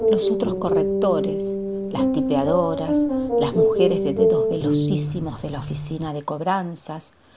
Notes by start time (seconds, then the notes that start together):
0.00 A3
0.21 G3
0.45 F#3
0.66 G3
1.96 C4
2.44 C#4
2.86 D4
3.08 C4
3.29 A#3
3.55 A3
3.74 G3
4.16 A3
4.60 D3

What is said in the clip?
Los otros correctores, las tipeadoras, las mujeres de dedos velocísimos de la oficina de cobranzas,